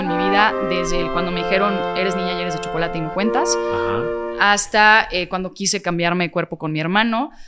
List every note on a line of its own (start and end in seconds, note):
0.00 0.47 B3
0.00 0.42 D4
0.00 0.45 G5
0.07 0.45 D5
0.45 0.90 C4
0.45 1.29 G4
0.45 3.18 C5
0.45 0.87 D#5
0.90 1.29 C3
0.90 1.32 E5
1.29 3.18 F3
1.29 3.18 A4
1.29 3.21 F5
3.18 4.43 A#3
3.18 4.46 F4
3.18 4.46 A#4
3.18 4.47 D5